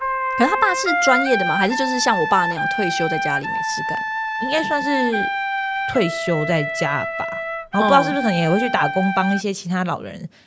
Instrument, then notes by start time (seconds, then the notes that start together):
trumpet
0.00 C5
0.85 F5
1.24 G5
1.69 A5
2.56 G5
3.42 A5
5.12 G5
5.94 E5
7.72 G5